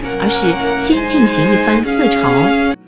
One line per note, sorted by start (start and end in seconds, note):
0.00 0.92 A#3
0.00 0.91 C#4
0.00 0.91 A#4
0.00 0.95 F#5
0.91 1.83 G#3
0.91 1.84 D#4
0.91 1.82 C5
0.91 1.85 G#5
1.83 2.74 C#4
1.83 2.74 G#4
1.83 2.74 F5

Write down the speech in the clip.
而是先进行一番自嘲